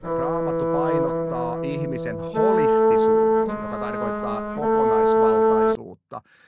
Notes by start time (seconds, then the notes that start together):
0.03 E3
2.32 A3
3.46 G#3
4.60 A3